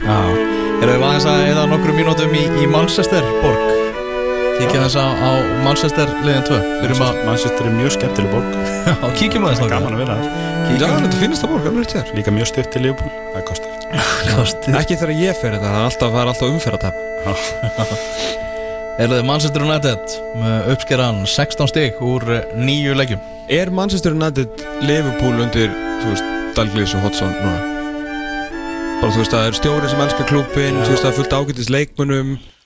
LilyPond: <<
  \new Staff \with { instrumentName = "violin" } { \time 4/4 \tempo 4 = 61 a'2 b'4 cis''4 | d''4 e''4 fis''2 | e''2 fis''2 | e''1~ |
e''1~ | e''1~ | e''4 fis''4 g''4 fis''4~ | fis''8 g''8 a''4 g''4 fis''4 | }
  \new Staff \with { instrumentName = "violin" } { \time 4/4 e'4 fis'8 a'4 gis'8 a'4 | b'4 a'2 b'4~ | b'4 a'2.~ | a'1~ |
a'1~ | a'1~ | a'1~ | a'2 d''4 cis''4 | }
  \new Staff \with { instrumentName = "viola" } { \time 4/4 cis'2 e'2 | fis'4 e'4 d'2~ | d'4 cis'4 d'2 | cis'1~ |
cis'1~ | cis'1~ | cis'4 d'4 e'4 d'4~ | d'4 e'4 d'4 fis'4 | }
  \new Staff \with { instrumentName = "cello" } { \time 4/4 a8 gis8 fis4 e4 a4 | b4 cis'4 d'4 b4 | g4 a4 d8 e8 fis8 d8 | a1~ |
a1~ | a1~ | a4 d'4 cis'4 d'4~ | d'4 cis'4 b4 a4 | }
>>